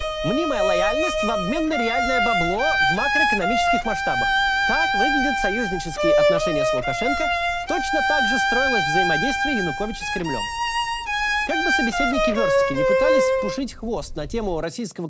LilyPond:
\new Staff \with { instrumentName = "violin" } { \time 4/4 \tempo 4 = 141 dis''1 | f''2 g''4 gis''4 | f''4 g''2.~ | g''2 d''4 dis''4 |
f''2 g''2~ | g''2.~ g''8 gis''8 | ais''2 gis''4 g''4 | f''8 dis''8 cis''4 c''2 | }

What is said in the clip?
Мнимая лояльность в обмен на реальное бабло в макроэкономических масштабах. Так выглядят союзнические отношения с Лукашенко. Точно так же строилось взаимодействие Януковича с Кремлем. Как бы собеседники Верстки не пытались пушить хвост на тему российского